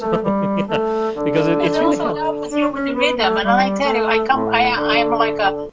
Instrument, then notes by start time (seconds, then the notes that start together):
bassoon
0.00 A3
0.23 G3
0.67 A3
1.14 D3
2.49 D4
2.73 C#4
2.93 B3
3.18 A3
3.43 G3
3.82 A3
4.32 A2
4.75 D3